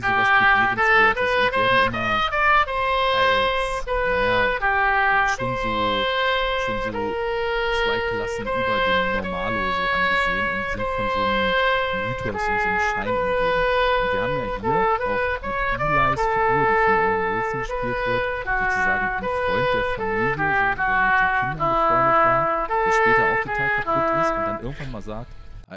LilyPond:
\new Staff \with { instrumentName = "oboe" } { \time 4/4 \tempo 4 = 78 g'4 a'8 b'8 c''8 dis''8 d''8 c''8~ | c''4 b'4 g'4 c''4~ | c''4 ais'2 c''4 | cis''2 c''2 |
gis'4 b'2 a'8 b'8 | cis''8 d''8 a'2 b'4 | fis'4 b'4 a'8 g'8 fis'4 | e'4. a'4 gis'8 e'4 | }